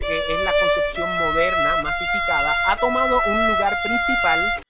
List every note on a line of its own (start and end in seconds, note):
0.02 0.94 D5
0.94 1.84 E5
1.84 2.77 F5
2.77 3.65 E5
3.65 4.57 F5